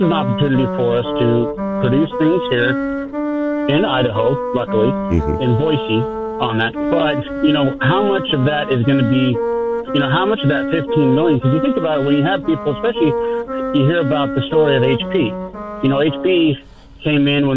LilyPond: \new Staff \with { instrumentName = "bassoon" } { \time 4/4 \tempo 4 = 116 g4 fis4 d4 g4 | b4 cis'4 d'2 | b4 g4 a2~ | a4 d'4 cis'4 c'4 |
gis4 cis'4 ais4 c'4 | cis'4 ais4 c'4 cis'4 | gis4 ais4 c'4 cis'4 | ais4 fis4 gis4 cis4 | }